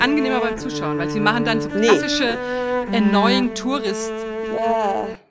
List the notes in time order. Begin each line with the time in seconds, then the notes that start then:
0.00 A3
0.59 D3
1.69 D4
2.32 B3
2.86 G3
3.44 A3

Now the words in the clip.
angenehmer beim Zuschauen, weil sie machen dann so Nee. klassische Annoying Tourist, Ah,